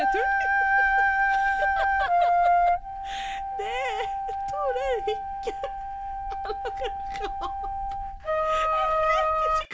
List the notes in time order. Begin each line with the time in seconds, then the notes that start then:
0.00 G5
2.06 F5
2.75 G5
8.24 D#5